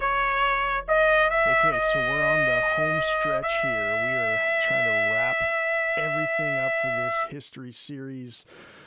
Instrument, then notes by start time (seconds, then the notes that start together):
trumpet
0.00 C#5
0.88 D#5
1.29 E5
1.71 D#5
3.42 E5